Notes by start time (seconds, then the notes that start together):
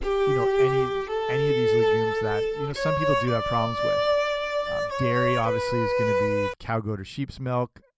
0.03 G4
1.07 A4
2.75 C#5
3.27 D5
4.90 C#5
5.44 B4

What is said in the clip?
you know any any of these legumes that you know some people do have problems with. Uh, dairy obviously is going to be cow, goat, or sheep's milk.